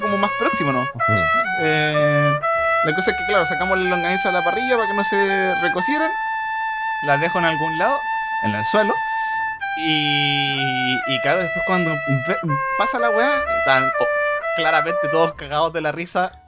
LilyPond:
\new Staff \with { instrumentName = "trumpet" } { \time 4/4 \tempo 4 = 125 cis''2 e''4 fis''4 | d''4 e''4 fis''2 | g''2 a''4 g''4 | a''1~ |
a''1 | g''2 fis''4 e''4~ | e''2 c''4 d''4 | e''4 d''4 e''4 d''4 | }